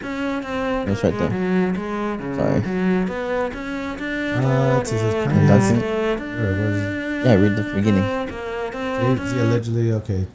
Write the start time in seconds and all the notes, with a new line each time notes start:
0.03 C#4
0.42 C4
0.89 A#3
1.10 G#3
1.30 F#3
1.75 G#3
2.19 C#3
2.65 F#3
3.07 B3
3.53 C#4
3.98 D4
4.43 B3
4.85 A3
5.31 G3
5.75 A3
6.17 D4
7.83 C4
8.29 A#3
8.73 C4
9.17 C#4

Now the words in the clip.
What's right there? Sorry, Uh, it says Kanye has where where is it? Yeah, read the beginning. Jay Z allegedly okay.